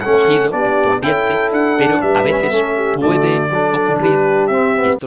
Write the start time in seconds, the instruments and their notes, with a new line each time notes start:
0.00 tuba A3, trombone C#4, horn A4, trumpet F#5
0.51 tuba B3, trombone D4, horn G4, trumpet D5
1.00 tuba C#4, trombone E4, horn A4, trumpet G5
1.51 tuba D4, trumpet F#5
1.78 trombone D4
2.00 tuba G3, horn B4, trumpet E5
2.29 trombone C#4
2.39 trombone B3
2.50 tuba A3, trombone C#4, horn A4
2.76 horn G4
2.98 tuba D3, trombone A3, horn F#4, trumpet D5
3.50 tuba F#3, trombone D4, horn A4
3.99 tuba G3, horn G4, trumpet B4
4.46 tuba C4, trombone C4, trumpet E5
4.76 trombone B3